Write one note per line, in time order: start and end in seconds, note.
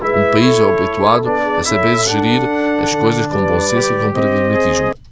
0.00 0.42 G#3
0.00 1.24 E4
0.00 0.41 B4
0.00 0.40 E5
0.40 1.24 A3
0.40 1.43 A4
0.40 1.23 C#5
1.24 1.66 B3
1.24 1.64 D4
1.24 1.65 D5
1.43 1.63 G#4
1.64 2.08 C#4
1.64 2.06 E4
1.64 3.31 A4
1.64 2.06 E5
2.06 3.72 D4
2.06 2.90 D4
2.06 3.30 F#5
2.90 3.31 D3
3.30 4.14 G3
3.30 4.13 B4
3.30 4.13 D5
3.75 4.53 G4
4.13 4.93 C4
4.13 4.93 C5
4.13 4.93 D#5
4.53 4.93 G#4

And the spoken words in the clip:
Um país habituado a saber gerir as coisas com bom senso e com pragmatismo.